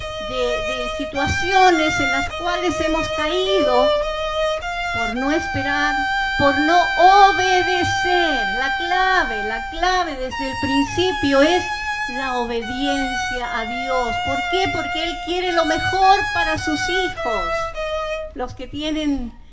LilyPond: \new Staff \with { instrumentName = "violin" } { \time 4/4 \tempo 4 = 105 dis''2 g''4 f''4 | dis''2 d''4 dis''4 | f''4 g''2.~ | g''1~ |
g''2 ais''4 gis''4~ | gis''2 fis''4. f''8~ | f''2. fis''4 | gis''4 fis''4 e''4 dis''4 | }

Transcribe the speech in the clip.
de, situaciones en las cuales hemos caído por no esperar, por no obedecer. La clave, la clave desde el principio es la obediencia a Dios. ¿Por qué? Porque Él quiere lo mejor para sus hijos. Los que tienen,